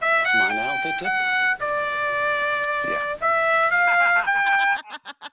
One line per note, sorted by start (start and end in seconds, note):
0.01 0.25 E5
0.25 0.49 F#5
0.49 1.02 G5
1.04 1.57 F#5
1.59 3.19 D5
3.21 3.70 E5
3.70 4.23 F5
4.25 4.77 G5